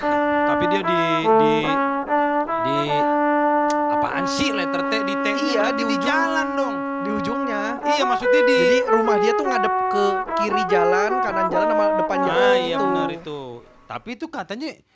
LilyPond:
\new Staff \with { instrumentName = "trombone" } { \time 4/4 \tempo 4 = 146 d'2 e'4 a4 | cis'4 d'4 e'4 d'4~ | d'2 cis'2~ | cis'1~ |
cis'2. d'8 fis'8 | b'4. a'8 gis'4 fis'4~ | fis'4 e'8 fis'8 gis'4 fis'8 e'8 | dis'4. cis'8 b4 cis'4 | }